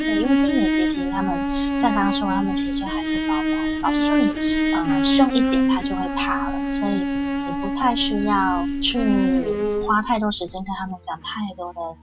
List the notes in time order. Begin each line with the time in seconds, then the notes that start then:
0.00 D#4
0.24 C#4
0.48 D#4
0.94 C#4
2.86 D#4
3.85 D4
4.35 D#4
4.84 C#4
5.29 C4
5.81 C#4
8.95 C4
9.42 G#3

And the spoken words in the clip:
对，因为低年级其实他们像刚刚说，他们其实就还是宝宝。老师说你，你呃凶一点，他就会怕了，所以你不太需要去花太多时间跟他们讲太多的